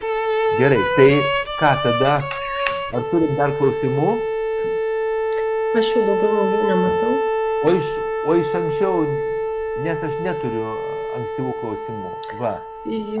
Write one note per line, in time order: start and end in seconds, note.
0.01 0.73 A4
0.73 1.08 B4
1.08 1.45 C#5
1.45 2.19 D5
2.20 2.93 C#5
2.94 13.17 A4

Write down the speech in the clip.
gerai. Tai ką tada? Ar turim dar klausimų? Aš jau daugiau naujų nematau. O iš, o iš anksčiau, nes aš neturiu ankstyvų klausimų. Va. Jo.